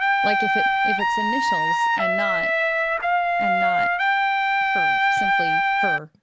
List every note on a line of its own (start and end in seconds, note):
0.00 0.99 G5
0.99 1.99 A#5
1.99 2.99 E5
3.02 3.99 F5
3.99 5.98 G5